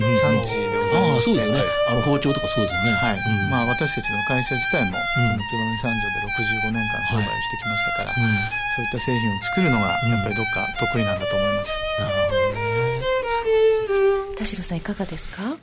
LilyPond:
\new Staff \with { instrumentName = "violin" } { \time 4/4 \tempo 4 = 134 c''4 ais'2 d''4~ | d''4 dis''4 f''4 g''4~ | g''4 gis''4 g''4 f''4 | ais''4 gis''4 g''4 gis''4 |
ais''4 f''4 g''4 gis''4 | ais''4 f''2 g''4 | f''8 dis''8 d''4 dis''4 d''8 c''8 | ais'4 c''8 ais'8 a'4 g'4 | }